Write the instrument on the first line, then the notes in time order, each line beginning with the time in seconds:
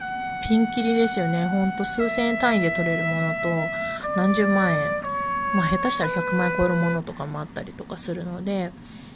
trumpet
0.00 F#5
1.99 E5
4.02 D5
5.02 C#5
6.01 B4